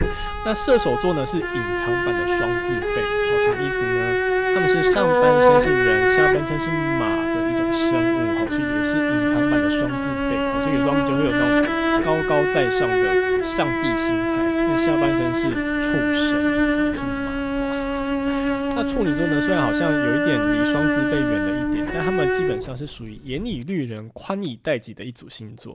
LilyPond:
\new Staff \with { instrumentName = "cello" } { \time 4/4 \tempo 4 = 85 gis'2 f'2 | gis'4 fis'2 b4 | fis'4 e'2. | d'2 cis'2 |
d'8 e'8 fis'2 e'4~ | e'2 d'2 | cis'2. d'4~ | d'2. fis'4 | }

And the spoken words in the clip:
那射手座呢是隐藏版的双字辈，好，什么意思呢？他们是上半身是人，下半身是马的一种生物，好，所以也是隐藏版的双字辈，好，所以有时候我们就会有那种高高在上的上帝心态，但下半身是畜生，好，是马，好。那处女座呢？虽然好像有一点离双子辈远了一点，但他们基本上是属于严以律人、宽以待己的一组星座。